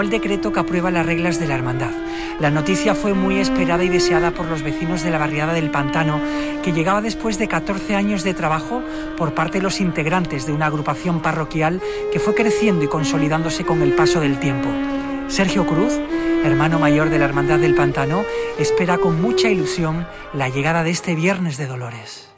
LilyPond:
\new Staff \with { instrumentName = "viola" } { \time 4/4 \tempo 4 = 97 e'1 | d'4 c'4 f'4 dis'4~ | dis'4 d'2 dis'4~ | dis'1~ |
dis'2. gis'4~ | gis'4 cis'8 dis'8 f'4 cis'4~ | cis'4 d'4 e'4 d'8 e'8 | f'4 ais'4 a'8 g'8 fis'4 | }